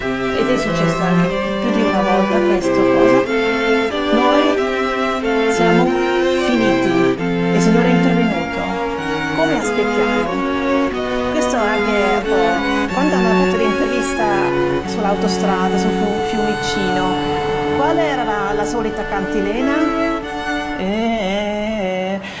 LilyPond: <<
  \new Staff \with { instrumentName = "violin" } { \time 4/4 \tempo 4 = 92 e''2 d''2 | c''4 f''4 d''4 e''4 | f''4 g''2 f''4~ | f''4.~ f''16 fis''4 f''4 cis''16~ |
cis''8. dis''4 f''4 fis''4 a''16~ | a''8. gis''4. fis''4.~ fis''16~ | fis''1~ | fis''2 e''4 fis''4 | }
  \new Staff \with { instrumentName = "violin" } { \time 4/4 g'4 c''2 b'4 | g'4 a'4 g'2 | a'4 ais'8 c''16 d''16 c''8 g'8 a'4~ | a'8. ais'2 gis'4 fis'16~ |
fis'4.~ fis'16 gis'4 a'8 b'8 cis''16~ | cis''4.~ cis''16 b'4 a'4~ a'16~ | a'1~ | a'1 | }
  \new Staff \with { instrumentName = "viola" } { \time 4/4 c'4 g'4. d'8 g'8 f'8 | e'4 c'4 d'4 c'4~ | c'8 f'4. e'4 c'4~ | c'8. cis'2 b4 cis'16~ |
cis'8. b2 cis'4 fis'16~ | fis'4.~ fis'16 f'4 cis'4~ cis'16~ | cis'8. d'2.~ d'16~ | d'2 e'4 d'4 | }
  \new Staff \with { instrumentName = "cello" } { \time 4/4 c8 d8 e8 f8 g2 | c4 a4 b4 c'4 | a8 f8 c'4 c4 f4~ | f8. ais4 dis4 gis4 ais16~ |
ais8. b4 gis4 a8 gis8 fis16~ | fis8. cis'4 cis4 fis4~ fis16~ | fis8. d2.~ d16~ | d4 d'4 cis'4 d'4 | }
>>